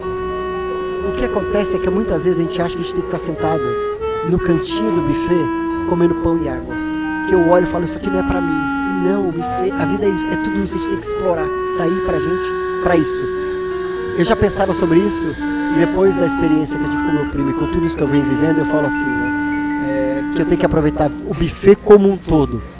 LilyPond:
\new Staff \with { instrumentName = "clarinet" } { \time 4/4 \tempo 4 = 90 fis'1~ | fis'4 gis'4 a'8 fis'8 e'4~ | e'2 dis'2 | cis'2 b8 cis'8 dis'4 |
e'8 gis'8 fis'2.~ | fis'2 e'4 d'4 | cis'4 d'4 e'4 d'4~ | d'1 | }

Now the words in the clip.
O que acontece é que muitas vezes a gente acha que a gente tem que ficar sentado no cantinho do buffet comendo pão e água. Que eu olho e falo, isso aqui não é pra mim. E não, o buffet, a vida é isso, é tudo isso, a gente tem que explorar. Tá aí pra gente, pra isso. Eu já pensava sobre isso e depois da experiência que eu tive com meu primo e com tudo isso que eu venho vivendo, eu falo assim, né? É, que eu tenho que aproveitar o buffet como um todo,